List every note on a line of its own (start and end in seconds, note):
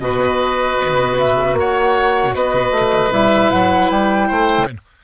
0.00 0.76 B2
0.00 3.11 F#4
0.00 1.59 B4
0.00 1.17 D#5
0.78 1.52 B3
1.18 1.57 E5
1.52 2.30 A#3
1.58 2.34 C#5
1.58 2.34 F#5
2.34 2.71 B3
2.34 4.28 B4
2.34 3.12 D#5
2.71 3.10 A3
3.11 3.51 G3
3.11 4.67 E4
3.11 3.50 E5
3.50 3.90 F#3
3.50 3.89 F#5
3.90 4.29 G3
3.90 4.67 G5
4.28 4.67 A3
4.28 4.67 C5